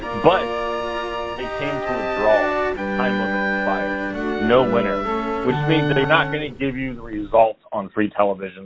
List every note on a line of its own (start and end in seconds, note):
0.00 1.38 A#3
0.00 1.37 F4
0.00 1.39 D5
0.00 1.84 A#5
1.37 1.61 D#4
1.37 2.27 G4
1.37 2.28 D#5
1.62 1.82 D4
1.82 2.28 C4
1.82 2.76 A5
2.27 2.75 D4
2.27 2.73 F#4
2.27 2.74 D5
2.75 4.13 G3
2.75 5.05 D4
2.75 4.14 B4
2.75 4.14 G5
4.13 4.59 A3
4.13 4.57 F#4
4.13 4.56 F#5
4.56 5.04 G3
4.56 5.03 B4
4.56 5.48 E5
5.04 5.49 A3
5.04 5.51 C#4
5.04 6.41 A4
5.49 6.40 D3
5.49 5.97 D4
5.49 6.42 F#5
5.97 6.43 C#4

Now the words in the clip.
But they came to a draw. Time limit expired. No winner. Which means they're not going to give you the results on free television.